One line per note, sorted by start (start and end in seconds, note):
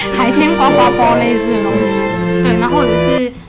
0.00 1.07 G3
0.00 0.54 G4
0.00 1.07 A#4
0.00 1.07 D5
0.54 1.08 F4
1.07 1.60 A3
1.07 2.14 E4
1.07 2.68 A4
1.07 2.68 C5
1.60 2.10 G3
2.10 2.64 F3
2.10 3.18 F4
2.68 3.18 E3
2.68 3.18 B4
2.68 3.18 D5